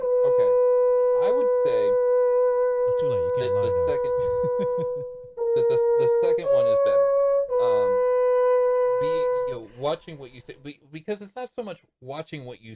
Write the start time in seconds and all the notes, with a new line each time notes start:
0.00 B4
5.37 A#4
6.42 C#5
7.49 B4